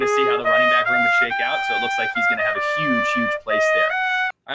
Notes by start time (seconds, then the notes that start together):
0.00 G#4
0.44 D#5
0.85 F5
1.29 G5
2.15 F5
2.38 D#5
2.54 D5
3.48 D#5
3.90 F#5